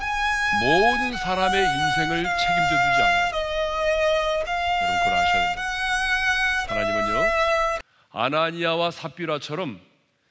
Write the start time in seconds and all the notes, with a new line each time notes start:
0.00 G#5
1.12 F#5
2.23 F5
3.32 D#5
4.46 F5
5.56 F#5
6.68 E5